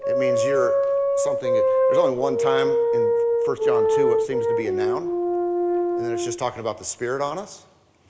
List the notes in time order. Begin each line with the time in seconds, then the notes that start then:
0.00 C#5
1.42 C5
2.19 A#4
3.56 A4
4.31 A#4
4.63 F#4
4.98 F4